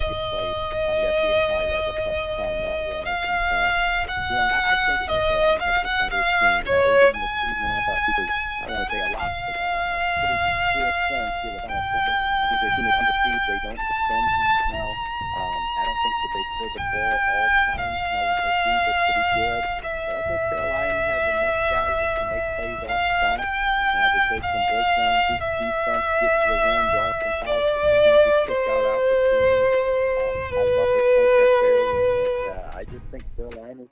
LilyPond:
\new Staff \with { instrumentName = "violin" } { \time 4/4 \tempo 4 = 59 dis''2. f''4 | fis''4 dis''8 f''16 fis''16 f''8 cis''8 gis''4~ | gis''8 fis''16 gis''16 f''2~ f''8 g''8~ | g''4. a''4 ais''4.~ |
ais''8 g''4 f''2 e''8~ | e''2~ e''8 f''8 g''4 | f''4 e''2 d''4 | c''2 b'2 | }